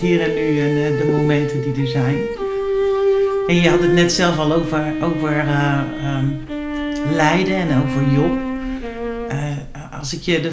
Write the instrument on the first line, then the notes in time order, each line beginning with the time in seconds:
viola
0.00 A4
1.78 A#4
2.37 G4
3.53 F4
4.11 D#4
6.47 D4
7.64 C4
8.81 A#3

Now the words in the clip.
hier en nu en de momenten die er zijn. En je had het net zelf al over, over eh, ehm, lijden en over Job. Als ik je de